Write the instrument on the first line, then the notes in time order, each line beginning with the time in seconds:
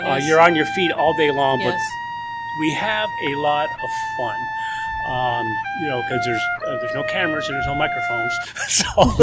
trumpet
0.00 G5
0.97 A5
1.89 A#5
3.78 A5
5.64 G5
6.10 F5
6.60 D#5
7.50 F5